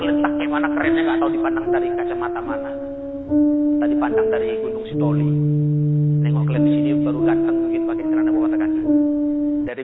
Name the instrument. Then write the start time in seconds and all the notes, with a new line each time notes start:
tuba
0.00 D4
0.82 E4
1.65 F4
2.45 C#4
3.28 D4
4.09 A3
4.91 D3
6.54 D4
7.18 E4
7.99 D#4
8.84 D4